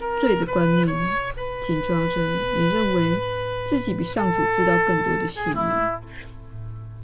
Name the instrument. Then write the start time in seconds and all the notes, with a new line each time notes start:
oboe
0.00 A#4
0.47 B4
0.86 C#5
1.36 B4
4.17 A4
5.35 G#4
5.54 E4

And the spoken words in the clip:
罪的观念，紧抓着你认为自己比上主知道更多的信念。